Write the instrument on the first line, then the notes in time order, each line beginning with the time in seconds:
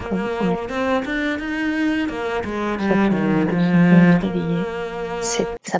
cello
0.00 A#3
0.69 C4
1.05 D4
1.39 D#4
2.08 A#3
2.44 G#3
2.79 G3
3.11 D#3
3.51 F3
4.21 A#3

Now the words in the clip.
comme... Ouais. Ça peut, ça peut être lié. C'est, ça